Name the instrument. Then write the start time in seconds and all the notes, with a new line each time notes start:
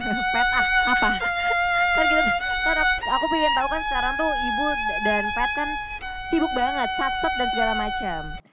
violin
0.00 F#5
1.19 F5
2.40 F#5
3.01 A#5
3.60 G#5
6.01 F#5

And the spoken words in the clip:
Pet ah. Apa? kan kita, kan aku, aku pengen tahu kan sekarang tuh Ibu dan Pet kan sibuk banget, sat-sat dan segala macam.